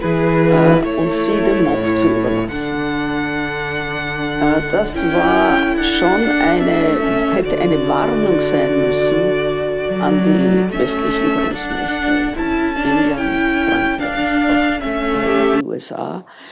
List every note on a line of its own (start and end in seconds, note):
0.00 0.83 E3
0.00 2.47 E4
0.00 0.83 G#4
0.00 0.82 B4
0.83 1.65 A3
0.83 15.21 A4
0.83 2.48 C#5
1.67 2.49 A2
2.48 4.95 D3
2.48 4.94 D4
2.48 4.94 F#5
4.94 5.76 C#4
4.94 6.17 E4
4.94 5.76 G5
5.76 6.58 D4
5.76 6.58 F#5
6.19 7.00 D4
6.59 7.42 A3
6.59 7.41 E5
7.00 7.39 C#4
7.39 9.88 D3
7.39 10.68 F#4
7.39 10.70 D5
9.89 10.69 F#3
10.69 11.51 A3
10.69 11.49 C#4
10.69 11.53 E5
11.49 12.31 D4
11.49 12.33 D4
11.49 12.36 F#5
12.35 13.98 C#4
12.35 12.75 E4
12.35 13.17 A5
12.75 13.16 D4
13.17 13.99 E4
13.17 13.99 G5
13.98 14.80 D4
13.98 14.79 D4
13.98 14.80 F5
14.79 15.61 A3
14.79 15.61 C#4
14.79 15.61 E5
15.23 15.61 G4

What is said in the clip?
Äh, und sie dem Mob zu überlassen. Äh, das war schon eine, hätte eine Warnung sein müssen an die westlichen Großmächte, England, Frankreich, auch äh, die USA.